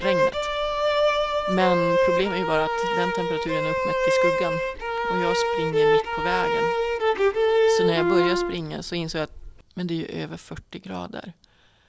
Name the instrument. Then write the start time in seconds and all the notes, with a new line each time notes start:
violin
0.00 C5
0.32 D5
1.59 C5
2.23 A#4
3.47 C5
4.80 A#4
5.72 A4
6.04 A#4
6.99 A4
7.17 G4
7.33 A4
7.95 F4